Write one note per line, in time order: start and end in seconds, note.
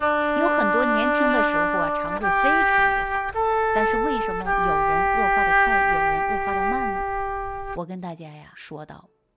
0.00 2.20 D4
2.21 3.32 G4
3.34 4.44 A4
4.44 7.77 G4